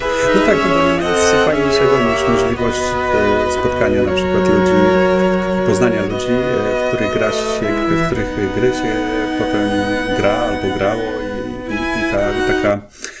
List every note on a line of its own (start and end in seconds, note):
0.00 0.26 E4
0.00 0.99 G#4
0.00 0.50 B4
0.00 1.01 E5
0.26 0.48 D#4
0.48 0.99 C#4
0.48 1.00 C#5
1.00 1.50 C4
1.00 1.51 A4
1.00 1.50 D#5
1.00 1.51 F#5
1.50 1.76 C#4
1.50 2.01 G#4
1.50 2.56 C#5
1.50 2.53 E5
1.77 2.00 B3
2.00 2.51 A#3
2.00 2.53 G4
2.53 3.55 B3
2.53 7.62 F#4
2.53 4.07 B4
2.53 4.07 D#5
3.60 4.08 B2
4.07 6.10 F#3
4.07 6.09 A#4
4.07 6.09 C#5
6.09 7.11 B3
6.09 12.70 B4
6.09 7.62 D#5
7.11 7.62 A3
7.62 7.87 G#3
7.62 8.13 E4
7.62 8.13 E5
7.87 8.13 E3
8.13 11.69 B3
8.13 11.65 D#4
8.13 11.69 F#5
11.65 12.16 E4
11.65 12.19 E4
11.65 12.17 G#5
12.17 12.70 D#4
12.17 12.71 F#4
12.17 12.68 F#5